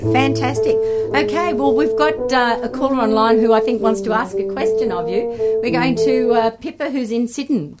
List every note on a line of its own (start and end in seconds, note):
0.01 0.54 A2
0.54 1.08 A3
1.10 1.62 G#3
1.62 2.16 A3
2.17 2.71 B3
2.72 3.25 C4
3.25 3.79 A3
3.79 4.06 G3
4.06 4.31 F#3
4.31 4.58 G3
4.59 4.86 A3
4.86 5.37 A#3
5.37 5.64 A3
5.68 5.95 E3
5.95 6.49 A3